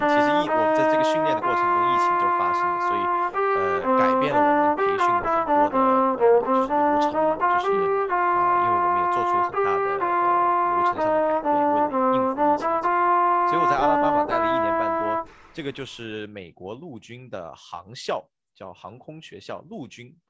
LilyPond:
\new Staff \with { instrumentName = "trombone" } { \time 4/4 \tempo 4 = 126 d'4 dis'2 f'4~ | f'2. g'4 | c'4 d'4 g'8 f'8 e'8 d'8 | c'4 ais8 c'8 d'4 dis'8 f'8 |
g'4 f'2. | g'4 f'2 dis'4 | d'4 c'4 d'8 e'8 f'4~ | f'4 d'4 e'2 | }